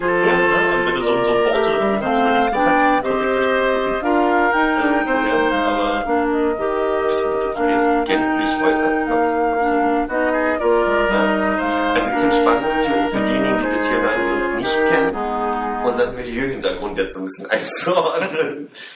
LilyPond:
<<
  \new Staff \with { instrumentName = "flute" } { \time 4/4 \tempo 4 = 119 c''2 d''4 e''4 | f''4 g''4 dis''2 | f''4 g''2 f''4~ | f''8 dis''2~ dis''8 f''4 |
g''2 f''2 | dis''4 d''4 dis''4 f''4~ | f''4 g''8 f''8 dis''4 c''4 | ais'8 c''16 cis''16 ais'4 gis'2 | }
  \new Staff \with { instrumentName = "oboe" } { \time 4/4 a'2 ais'2 | c''4 d''4 c''2 | ais'2 c''2 | ais'1~ |
ais'1 | fis'8 gis'8 ais'2 c''4 | ais'2. gis'4~ | gis'4 g'4 dis'2 | }
  \new Staff \with { instrumentName = "clarinet" } { \time 4/4 f'2. g'4 | c'4 d'4 g'2 | f'4 dis'2. | d'4 g'2 d'4 |
dis'2. d'4 | dis'4 f'4 dis'2 | d'4 dis'8 d'8 dis'2 | f'4 dis'8 cis'8 b2 | }
  \new Staff \with { instrumentName = "bassoon" } { \time 4/4 f2 ais4 a8 g8 | a4 b4 c'2 | d'4 dis'8 d'8 c'8 ais8 gis4 | ais4 dis2 ais4 |
dis'4 dis4 ais2 | b4 ais8 gis8 g4 gis4 | ais4 dis4 g4 gis4 | cis4 dis4 gis2 | }
>>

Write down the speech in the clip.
So, Ja. ne? Und wenn du so, ein- so ein Wort so damit drin hast, überliest du es halt, kriegst den Kontext ja schon irgendwo hin. Äh, irgendwo her. Aber wissen, was das heißt? Gänzlich, äußerst, ab, absolut. Ja. Also ich finde es spannend für, für diejenigen, die das hier hören, die uns nicht kennen, unseren Milieuhintergrund jetzt so ein bisschen einzuordnen.